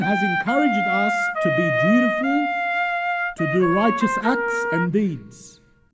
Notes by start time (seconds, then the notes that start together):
0.00 G5
0.46 F5
1.34 D#5
2.23 F5
3.38 D#5
3.60 C#5
4.00 C5
4.24 A#4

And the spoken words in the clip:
has encouraged us to be dutiful, to do righteous acts and deeds.